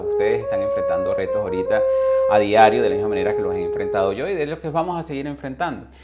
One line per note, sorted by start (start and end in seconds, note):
0.00 0.40 G#4
0.40 1.23 C#5
1.25 1.45 C5
1.46 1.65 A#4
1.65 2.48 C5
2.50 4.17 G#4